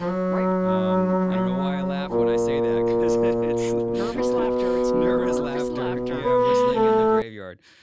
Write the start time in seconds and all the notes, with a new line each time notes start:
0.00 F#3
2.09 A#2
4.13 B2
6.22 B3
6.73 A3